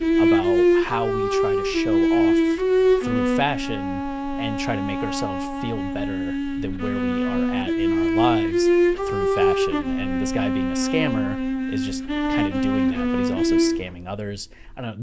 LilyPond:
\new Staff \with { instrumentName = "viola" } { \time 4/4 \tempo 4 = 139 e'4 f'4 g'2 | e'2 fis'4 b4 | cis'1~ | cis'2.~ cis'8. b16~ |
b4.~ b16 e'2 f'16~ | f'8. g'4.~ g'16 d'16 c'4~ c'16~ | c'1 | d'4 c'4 b4 e'4 | }